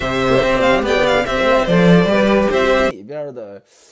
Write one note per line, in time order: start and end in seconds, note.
0.00 0.42 C3
0.00 1.65 G4
0.00 0.83 C5
0.00 0.60 E5
0.42 0.82 C4
0.60 0.81 F5
0.82 1.24 B3
0.82 1.26 D5
0.82 1.06 G5
1.06 1.25 F5
1.25 1.67 C4
1.25 2.11 C5
1.25 1.66 E5
1.66 2.05 F3
1.66 2.09 A4
1.66 2.50 D5
2.05 2.47 G3
2.05 2.91 G4
2.05 2.50 B4
2.50 2.91 C4
2.50 2.91 C5
2.50 2.91 E5